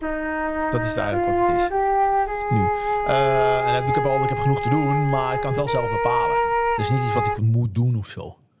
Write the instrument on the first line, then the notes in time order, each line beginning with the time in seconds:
flute
0.01 D#4
1.12 F4
1.70 G4
2.26 G#4
5.66 A#4
6.78 G#4